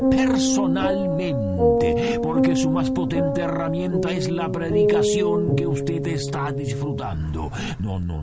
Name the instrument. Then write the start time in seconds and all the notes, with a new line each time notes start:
tuba
0.00 C4
0.80 C#4
1.58 A#3
2.33 C4
3.14 C#4
3.91 F#3
4.69 G#3
5.47 C#3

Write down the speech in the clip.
personalmente, porque su más potente herramienta es la predicación que usted está disfrutando. No, no,